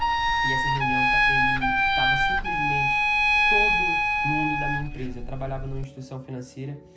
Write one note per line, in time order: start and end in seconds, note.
0.00 0.80 A#5
0.80 1.60 G#5
1.60 2.40 G5
2.44 4.84 G#5